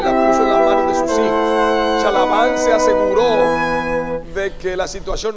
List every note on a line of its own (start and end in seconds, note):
0.00 0.55 C4
0.00 2.10 E4
0.00 1.06 G4
0.00 1.07 E5
0.55 1.07 B3
1.07 2.12 A3
1.07 2.12 C5
1.07 3.17 F#5
2.10 3.17 B3
2.10 3.16 D#4
2.10 4.23 B4
3.17 4.23 E3
3.17 4.24 B3
3.17 4.22 G#5